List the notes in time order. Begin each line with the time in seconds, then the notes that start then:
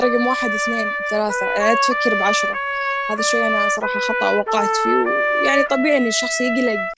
0.00 D5
1.28 B4
1.59 C#5
1.90 D5
2.53 C#5
3.17 D5
3.81 B4
4.47 A4
5.05 D5
5.69 E5